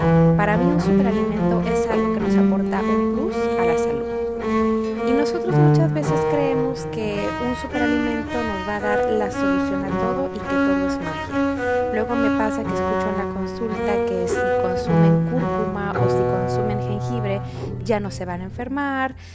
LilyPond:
\new Staff \with { instrumentName = "double bass" } { \time 4/4 \tempo 4 = 109 e4 f8 g8 a8 f8 ais8 a8 | g4 a4 ais2 | a4 ais4 d4 dis4~ | dis4 dis'4 d'4 dis'4 |
b4 cis'4 fis4 cis'4 | dis'8 cis'8 b4 cis'4 fis4~ | fis4 ais4 b4 e4 | fis4 b,2. | }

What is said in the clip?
Para mí un superalimento es algo que nos aporta un plus a la salud. Y nosotros muchas veces creemos que un superalimento nos va a dar la solución a todo y que todo es magia. Luego me pasa que escucho en la consulta que si consumen cúrcuma o si consumen jengibre ya no se van a enfermar,